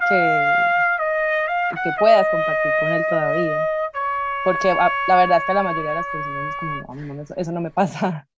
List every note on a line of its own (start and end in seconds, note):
0.00 0.98 F5
0.98 1.47 D#5
1.47 1.72 F5
1.75 1.97 F#5
1.97 3.93 D#5
3.93 6.88 C#5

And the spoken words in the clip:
que, y que puedas compartir con él todavía. Porque ah, la verdad es que a la mayoría de las personas es como, no, a mí no me, eso no me pasa.